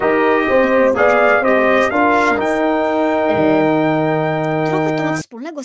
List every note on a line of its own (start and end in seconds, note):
0.00 0.48 D#4
0.00 0.94 G4
0.00 0.46 A#4
0.00 0.93 D#5
0.48 0.96 C4
0.48 0.96 C5
0.94 1.40 B3
0.94 1.42 G#4
0.94 1.42 D5
0.94 1.44 F5
1.40 1.87 C4
1.40 1.91 G4
1.40 1.90 C5
1.40 1.90 D#5
1.90 2.38 D4
1.90 2.36 F4
1.90 5.22 A#4
1.90 2.38 F5
2.36 5.21 D#4
2.36 3.33 D#4
2.36 5.22 G5
3.35 5.22 D#3